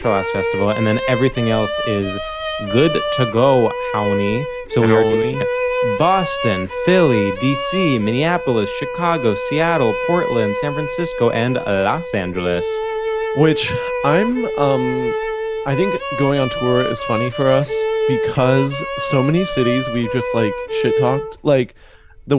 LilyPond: \new Staff \with { instrumentName = "violin" } { \time 4/4 \tempo 4 = 90 ais'4 c''4 d''4 dis''4 | d''4 b'2 a'4 | b'4 cis''4 b'4 cis''4 | b'1~ |
b'2~ b'8 a'4.~ | a'8 b'4 a'2 b'8 | cis''8 d''4 cis''8 d''8 a'4 b'8 | cis''4 d''4 b'4 a'4 | }